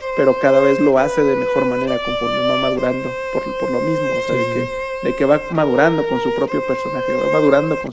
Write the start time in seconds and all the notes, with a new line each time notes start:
0.00 C5
0.96 B4
1.87 D5
2.77 C5
5.55 A#4
6.47 C5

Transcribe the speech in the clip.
pero cada vez lo hace de mejor manera conforme va madurando, por, por lo mismo. O sea, de, Que, de que va madurando con su propio personaje, va madurando con